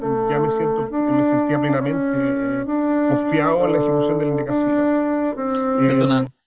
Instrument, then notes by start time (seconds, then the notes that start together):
bassoon
0.00 A3
0.90 D4
1.78 C#4
2.66 D4
3.57 D3
4.47 D4
5.35 C4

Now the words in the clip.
ya me siento, me sentía plenamente eh, confiado en la ejecución del endecasílabo. Perdona, em,